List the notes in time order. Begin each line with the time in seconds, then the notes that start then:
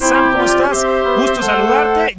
0.00 C3 E4 G4 C5
0.34 F4 D5
0.68 C4 G4 C5 E5
1.04 B3
1.24 C4
1.39 A3 A4 F#5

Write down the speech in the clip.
Sam, ¿cómo estás? Gusto saludarte.